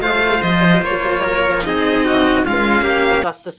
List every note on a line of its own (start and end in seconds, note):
0.00 0.41 A3
0.00 1.63 F4
0.00 1.22 C5
0.00 0.41 F5
0.41 0.81 F3
0.41 0.82 D#5
0.81 1.62 A#3
0.81 1.62 C#5
1.22 1.63 A#4
1.62 2.44 C4
1.62 2.44 D#4
1.62 2.05 G#4
1.62 2.44 D#5
2.05 2.45 F#4
2.44 2.81 G#3
2.44 3.24 C#4
2.44 2.83 F4
2.44 3.24 F5
2.81 3.22 A#3
2.81 3.23 G4